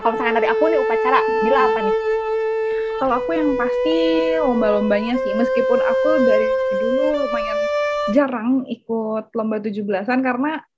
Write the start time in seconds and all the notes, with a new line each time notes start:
0.00 A4
3.10 B4
5.12 C5
7.13 D5